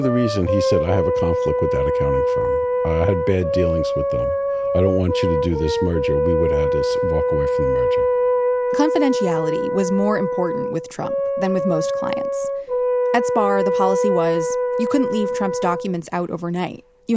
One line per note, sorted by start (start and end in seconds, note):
0.00 0.42 D5
0.45 0.86 C5
0.86 3.39 B4
3.40 5.07 C#5
5.07 5.49 B4
5.52 5.92 A#4
5.92 10.99 B4
11.00 12.67 C#5
12.67 16.05 B4